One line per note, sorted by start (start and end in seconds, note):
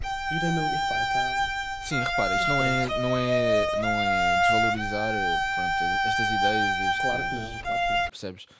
0.03 1.90 G5
1.90 2.86 F5
2.88 3.83 D#5
3.83 4.76 F5
4.76 7.62 G5
7.64 8.10 F5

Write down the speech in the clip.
ir analisar. Tá... Sim, repara, isto não é, não, é, não é desvalorizar eh, pronto, estas ideias. Estes, Claro que não, claro que não. Percebes?